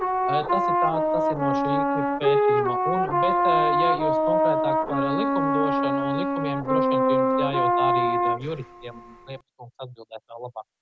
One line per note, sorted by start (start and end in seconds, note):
0.00 0.44 F#4
0.48 0.91 F4
0.91 1.35 D#4
1.35 2.21 C#4
2.21 2.64 G#4
2.64 3.08 F#4
3.10 3.98 F4
3.98 4.86 D#4
4.89 6.64 C#4
6.64 7.52 C4
7.52 8.40 F4